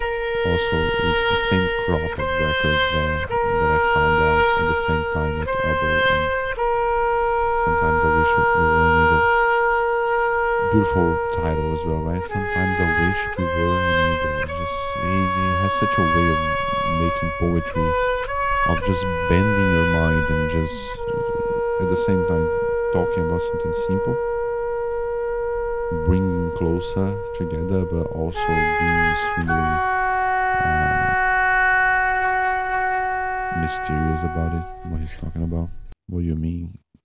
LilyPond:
\new Staff \with { instrumentName = "oboe" } { \time 4/4 \tempo 4 = 55 ais'2 c''4 ais'4~ | ais'4 c''4 ais'2~ | ais'2.~ ais'16 gis'8.~ | gis'16 c''4 cis''2~ cis''8.~ |
cis''16 b'8 cis''8 b'2 ais'8.~ | ais'1~ | ais'2 gis'4 fis'4~ | fis'1 | }